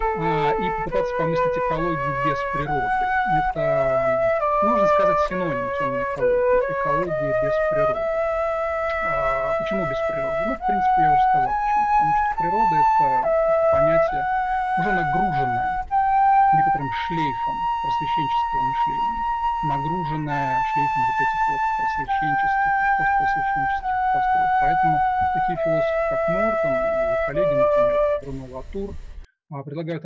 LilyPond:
\new Staff \with { instrumentName = "flute" } { \time 4/4 \tempo 4 = 68 a'4 b'4 cis''4 fis''4 | e''4 d''4 cis''4 b'8 cis''8 | dis''4 e''2. | fis''4 gis''4 a''4 e''4 |
fis''2 g''4 ais''4~ | ais''2. a''4~ | a''4 g''2 fis''4~ | fis''4 e''2 d''4 | }